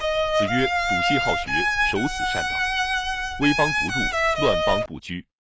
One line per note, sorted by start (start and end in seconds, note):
0.00 0.47 D#5
0.47 1.45 F5
1.47 1.95 G#5
1.95 3.41 F#5
3.41 3.88 G#5
3.88 4.12 F#5
4.12 4.35 E5
4.35 4.84 D#5